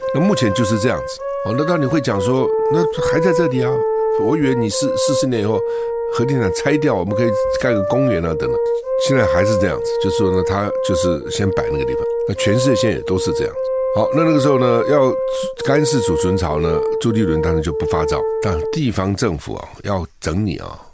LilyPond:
\new Staff \with { instrumentName = "horn" } { \time 4/4 \tempo 4 = 102 c''2 cis''4. b'8 | a'4 b'4 a'4. ais'8 | c''4 ais'2. | c''4 d''4 ais'4 c''4~ |
c''8 ais'4. c''4 ais'4~ | ais'4 c''4 ais'4 c''4~ | c''2~ c''8 ais'4. | a'4 ais'4 a'2 | }